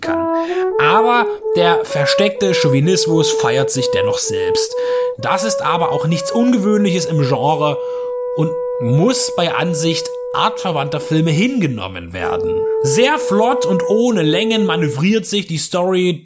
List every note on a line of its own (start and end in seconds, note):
0.03 0.48 E4
0.48 0.71 F#4
0.71 1.13 A4
1.13 1.36 G#4
1.41 1.86 A4
1.86 2.33 C#5
2.34 2.81 B4
2.82 3.74 A4
3.74 4.21 B4
4.23 4.68 A4
4.68 5.15 B4
5.18 5.65 C#5
5.65 6.08 B4
6.08 6.53 C#5
6.53 12.16 B4
12.19 13.12 A4
13.12 14.06 B4
14.07 15.01 A4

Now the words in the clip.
kann. Aber der versteckte Chauvinismus feiert sich dennoch selbst. Das ist aber auch nichts Ungewöhnliches im Genre und muss bei Ansicht artverwandter Filme hingenommen werden. Sehr flott und ohne Längen manövriert sich die Story